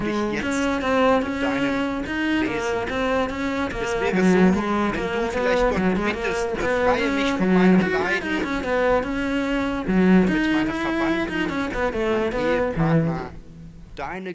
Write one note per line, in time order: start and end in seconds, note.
0.00 0.39 G#3
0.42 0.81 C#4
0.81 1.22 C4
1.22 2.04 C#4
2.06 2.46 D#4
2.46 2.87 A#3
2.89 3.29 C4
3.29 3.70 C#4
3.71 4.12 A#3
4.12 4.53 F#3
4.53 4.94 G#3
4.94 5.33 A#3
5.33 5.74 B3
5.76 5.96 F#3
5.96 6.13 G#3
6.13 6.54 A#3
6.61 6.99 B3
6.99 7.39 C#4
7.39 7.80 F#3
7.81 8.02 F#4
8.02 8.22 F4
8.22 8.42 D#4
8.43 8.63 C#4
8.63 9.03 B3
9.03 9.85 C#4
9.87 10.27 F#3
10.27 10.66 D#4
10.66 11.28 E4
11.28 11.49 D#4
11.49 11.69 C#4
11.73 11.92 B3
11.92 12.31 A3
12.31 12.72 B3
12.76 13.17 E3